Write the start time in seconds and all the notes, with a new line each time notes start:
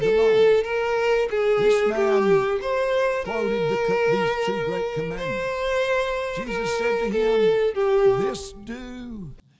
0.00 A4
0.64 A#4
1.30 G#4
1.94 G4
2.61 C5
3.24 A#4
5.17 C5
6.46 A#4
7.11 A4
7.74 G4